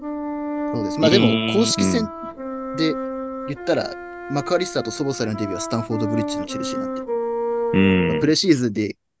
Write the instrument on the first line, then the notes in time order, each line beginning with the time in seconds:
bassoon
0.00 D4
1.17 E4
2.35 C4
3.54 F4
5.32 E4
5.89 D4
6.47 C4
7.05 A#3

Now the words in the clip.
そうです。まあでもえー、公式戦で言ったら、マクアリスターとソボサイのデビューはスタンフォードブリッジのチェルシーなんで、うん。まあプレシーズンで